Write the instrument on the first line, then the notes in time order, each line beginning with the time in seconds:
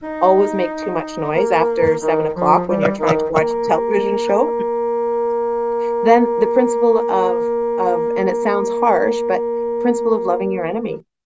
bassoon
0.01 D#4
1.33 A#3
2.01 D#3
2.35 F3
2.68 G3
2.98 D#3
3.32 A#3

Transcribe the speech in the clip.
always make too much noise after seven o'clock when you're trying to watch a television show. Then the principle of of and it sounds harsh, but principle of loving your enemy